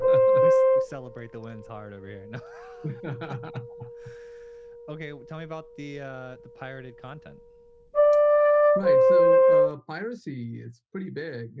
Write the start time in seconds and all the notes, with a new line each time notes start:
0.00 C5
0.88 A#4
7.94 D5
8.83 C5